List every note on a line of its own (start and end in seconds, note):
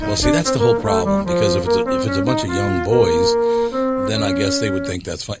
0.00 0.19 D#4
0.22 0.42 D4
0.44 0.58 C4
0.58 0.79 A#3
0.84 1.03 A3
1.03 1.24 G3
1.25 1.64 F3
1.64 1.85 A#3
1.85 2.05 C4
2.05 2.25 C#4
2.25 2.46 D#4
2.47 2.88 F4
2.89 3.71 A#3
3.71 4.12 C4
4.12 4.94 C#4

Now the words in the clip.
Well, see, that's the whole problem because if it's a, if it's a bunch of young boys, then I guess they would think that's fun.